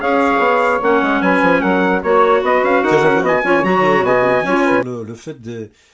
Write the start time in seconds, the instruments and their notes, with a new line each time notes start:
0.00 bassoon C#4, clarinet G#4, saxophone C#5, trumpet F5
0.38 bassoon B3
0.81 bassoon A#3, clarinet C#4, trumpet F#5
1.01 bassoon G#3
1.21 bassoon F#3, saxophone B4, trumpet G#5
1.41 bassoon F3
1.61 bassoon F#3, saxophone A#4, trumpet F#5
2.02 bassoon A#3, clarinet F#4, trumpet C#5, saxophone C#5
2.41 bassoon B3, saxophone B4, trumpet D#5
2.63 bassoon C#4, trumpet F5
2.82 bassoon D#4, saxophone A#4, trumpet F#5
3.02 bassoon C#4
3.21 bassoon B3, saxophone D#5, trumpet G#5
3.43 bassoon C#4, clarinet F4, saxophone C#5
3.63 bassoon F#3, clarinet F#4, trumpet A#5
4.02 bassoon B3, saxophone D#5, trumpet G#5
4.43 bassoon C#4, clarinet F4, saxophone C#5
4.64 saxophone B4